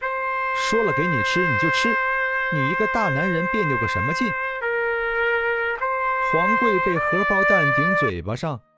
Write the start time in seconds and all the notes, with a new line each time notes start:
0.01 C5
4.62 A#4
5.80 C5
6.94 D5